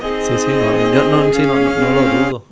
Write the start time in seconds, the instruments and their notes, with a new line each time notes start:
0.00 cello C4, viola D#4, violin G#4 D#5
1.32 cello C#4, viola C#4, violin F5
1.78 viola C4